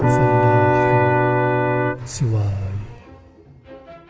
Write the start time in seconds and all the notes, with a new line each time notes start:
0.00 B2 D4 F#4 B4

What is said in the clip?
فلاح سواي؟